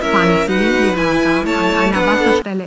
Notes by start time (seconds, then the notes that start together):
0.00 C#4 E4 A#4 E5
0.46 D#4 F#4 B4 F#5
0.95 E4 G#5
1.45 A3 C#5 A5
1.92 B3 D4 B4 F#5
2.18 A4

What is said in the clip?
fand sie, die Hagar, an einer Wasserstelle